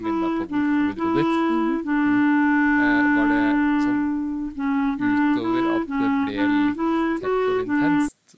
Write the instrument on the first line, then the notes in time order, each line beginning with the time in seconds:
clarinet
0.00 E4
0.49 D4
0.96 E4
1.83 D4
4.55 C#4
4.97 D4
5.40 E4
5.85 C#4
6.33 D4
6.74 E4
7.20 F#4
7.64 D4